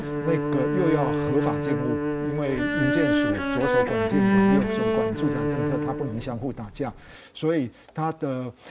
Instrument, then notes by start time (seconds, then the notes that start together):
cello
0.00 D3
2.57 D4
3.37 C#4
3.61 B3
3.88 A3
4.10 G3
4.62 A3
5.13 D3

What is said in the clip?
那个又要合法建物，因为营建署左手管建管，右手管住宅政策，它不能相互打架，所以它的